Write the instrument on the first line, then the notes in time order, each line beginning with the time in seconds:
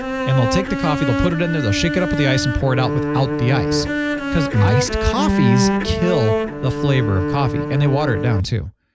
cello
0.00 C4
0.67 C#4
1.31 D4
2.60 D3
3.86 D4
4.18 C#4
4.54 B3
4.88 A3
5.16 G3
5.83 A3
6.49 D3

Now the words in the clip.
and they'll take the coffee, they'll put it in there, they'll shake it up with the ice and pour it out without the ice. Because mm-hmm. iced coffees kill the flavor of coffee and they water it down too.